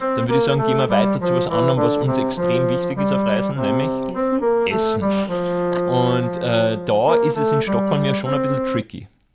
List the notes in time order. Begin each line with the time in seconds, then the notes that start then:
0.00 C4
0.28 A#3
0.57 A3
0.89 G3
1.20 F3
1.48 E3
1.75 D3
2.06 C3
2.36 F3
2.95 G3
3.55 C3
4.13 C4
4.40 A#3
4.69 A3
5.00 G3
5.27 F3
7.06 A#3
7.34 A3
7.66 G3
8.23 C4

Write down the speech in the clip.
Dann würde ich sagen, gehen wir weiter zu was anderem, was uns extrem wichtig ist auf Reisen, nämlich Essen? Essen. Und äh, da ist es in Stockholm ja schon ein bisschen tricky.